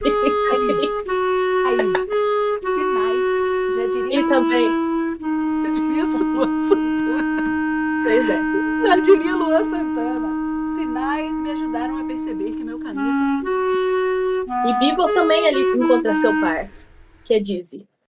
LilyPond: \new Staff \with { instrumentName = "clarinet" } { \time 4/4 \tempo 4 = 116 gis'2 fis'2 | gis'4 fis'2. | e'2 dis'2~ | dis'1~ |
dis'1~ | dis'1~ | dis'4 cis'4 fis'2 | b4 gis'4 fis'8 e'8 dis'4 | }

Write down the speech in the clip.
Aí. Aí. Sinais já diria. E também, Eu diria Luan Santana. Pois é. Já diria Luan Santana. Sinais me ajudaram a perceber que meu caminho é você. E Bibo também ele encontra seu par, que é Dizzy.